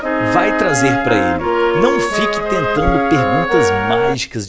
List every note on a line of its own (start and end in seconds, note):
0.00 0.70 C4
0.00 0.69 D#4
0.00 1.39 G#4
0.00 0.69 D#5
0.69 1.04 C#4
0.69 1.05 C#4
0.69 1.37 F5
1.04 1.40 C4
1.04 1.38 D#4
1.37 2.09 A#3
1.37 2.08 F4
1.37 1.73 A#4
1.37 2.06 C#5
1.74 2.43 C#5
2.09 2.78 G#3
2.09 3.49 G#4
2.09 2.75 D#5
2.44 2.78 C5
2.75 3.12 C#4
2.75 4.15 C#5
2.75 3.44 F5
3.13 3.48 C4
3.46 4.15 A#3
3.46 4.15 A#4
3.46 4.15 F#5